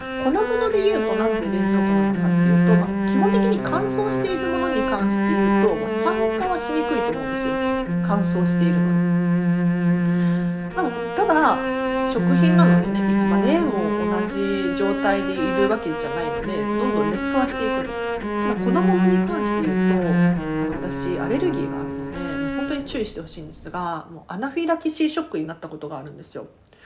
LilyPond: \new Staff \with { instrumentName = "cello" } { \time 4/4 \tempo 4 = 84 c'8 b8 a4 g4 f4 | g4 c4 c'4 g4 | a4 ais4 c'4 f4~ | f2. ais4 |
c'4 f4 g4 gis4 | cis'4. c'8 ais4 gis4 | cis'8 c'8 ais8 gis8 fis4 gis8 fis8 | f8 dis8 cis2 cis'4 | }